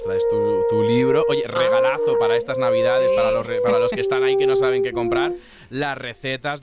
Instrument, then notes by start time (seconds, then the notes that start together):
horn
0.00 A#4
1.49 C5
1.95 A#4
2.46 C5
3.46 B4
3.94 G4
4.91 F4